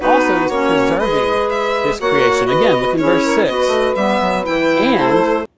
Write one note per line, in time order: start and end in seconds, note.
0.00 0.49 B3
0.00 0.50 D#4
0.00 0.95 F#4
0.00 0.49 B4
0.49 0.99 A#3
0.49 1.00 C#4
0.49 0.99 C#5
0.98 1.99 G#3
0.98 1.99 G#4
0.98 1.97 B4
0.98 1.48 D#5
1.49 1.98 E5
1.99 2.45 A#3
1.99 2.98 F#4
1.99 2.47 C#5
1.99 2.46 F#5
2.45 2.95 B3
2.45 2.97 B4
2.45 2.96 D#5
2.97 3.47 C#4
2.97 3.48 E4
2.97 3.23 G#4
2.97 3.44 C#5
3.23 3.48 A#4
3.44 3.67 B3
3.44 3.96 F#4
3.44 4.95 B4
3.44 3.94 D#5
3.67 3.92 A3
3.95 4.21 G3
3.95 4.44 B3
3.95 4.45 E5
4.21 4.46 F#3
4.44 4.96 E3
4.44 5.43 E4
4.44 4.95 G5
4.95 5.45 A3
4.95 5.45 A4
4.95 5.45 C5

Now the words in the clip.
also is preserving his creation. Again, look in verse 6. And